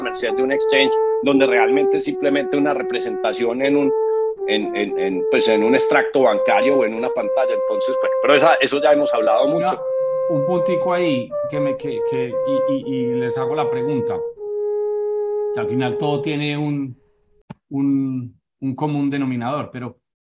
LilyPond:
\new Staff \with { instrumentName = "horn" } { \time 4/4 \tempo 4 = 117 fis'8 g'8 a'4. g'4. | fis'2. a'4~ | a'8 g'8 f'8 g'8 a'2 | c''4. ais'8 c''2~ |
c''4 d''2 c''4~ | c''2 d''8 c''8 ais'4 | c''4 ais'2. | gis'1 | }